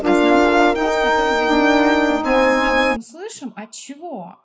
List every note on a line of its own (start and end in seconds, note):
0.00 0.75 D4
0.00 0.74 F4
0.00 2.23 A#4
0.00 0.74 F5
0.74 1.47 D#4
0.74 2.96 D#4
0.74 2.23 G5
1.47 2.21 D4
2.22 2.96 C4
2.22 2.96 C5
2.22 2.96 G#5